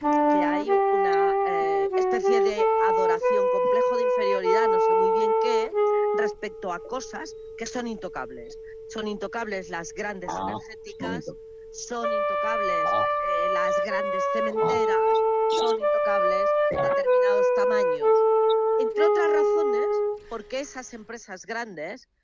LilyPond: \new Staff \with { instrumentName = "saxophone" } { \time 4/4 \tempo 4 = 95 d'4 g'2 fis'8 g'8 | a'4 b'2 a'4~ | a'4 gis'4 a'2~ | a'1~ |
a'2. d''4~ | d''2 cis''4 a'4~ | a'4 d''4. cis''8 b'4~ | b'8 a'4. gis'2 | }